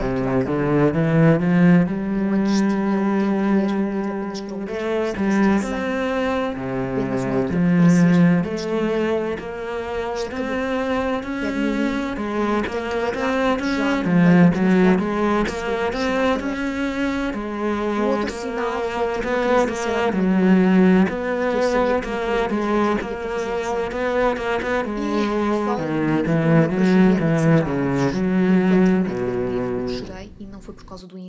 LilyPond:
\new Staff \with { instrumentName = "cello" } { \time 4/4 \tempo 4 = 64 c8 d8 e8 f8 g2~ | g4 a8 g8 c'4 c4 | f4 a4 ais4 c'4 | cis'4 gis8 ais8 c'8 cis'8 f8 fis8 |
gis8 ais8 c'8 cis'4 gis4 ais8~ | ais8 b8 ais8 fis4 b4 ais8 | gis8 ais4 b8 ais16 b16 gis4 dis8 | e8 fis8 e8 cis8 fis4 b,4 | }